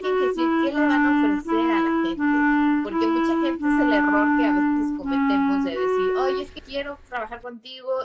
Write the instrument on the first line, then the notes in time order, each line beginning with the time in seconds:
clarinet
0.00 F#4
0.33 E4
0.70 D4
1.44 E4
2.15 D4
2.89 E4
3.58 D4
5.01 C#4
5.72 F#4